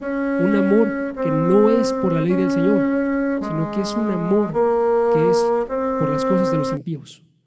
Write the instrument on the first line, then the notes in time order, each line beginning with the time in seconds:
bassoon
0.01 C#4
1.15 C4
2.27 C#4
3.40 G#3
4.52 A#3
5.68 C4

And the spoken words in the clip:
un amor que no es por la ley del Señor, sino que es un amor que es por las cosas de los impíos,